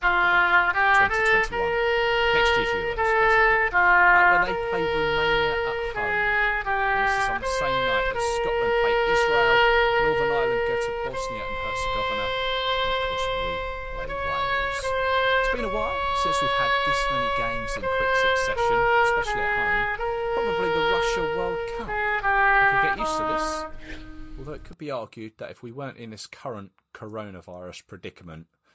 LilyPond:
\new Staff \with { instrumentName = "oboe" } { \time 4/4 \tempo 4 = 81 f'4 g'8 a'8 ais'2 | a'4 f'4 ais'2 | gis'4 g'4 c''4 ais'4~ | ais'2. c''4~ |
c''2. cis''4 | c''4 cis''2. | c''4 ais'4 gis'4 ais'4~ | ais'4. gis'8 g'4 dis'4 | }